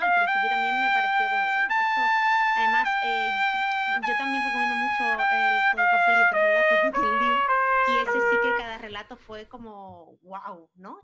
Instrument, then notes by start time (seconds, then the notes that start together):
trumpet
0.00 F5
0.27 G5
1.69 A5
2.84 G5
4.02 G#5
5.18 G5
5.77 F5
6.33 D#5
6.93 C#5
7.48 C5
8.06 A#4